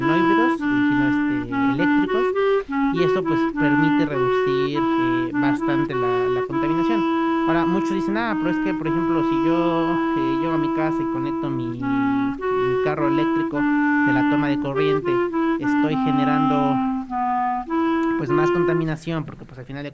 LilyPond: \new Staff \with { instrumentName = "clarinet" } { \time 4/4 \tempo 4 = 102 e'4 d'4. cis'8 d'8 fis'8 | g'8 cis'8 fis'8 e'8 d'4 fis'4 | e'4 d'8 e'8 fis'4 e'4~ | e'2 dis'4 e'4~ |
e'1 | cis'4 fis'4 e'4 d'4~ | d'4 g'8 f'8 e'8 d'8 c'4~ | c'4 b4 e'4 f'4 | }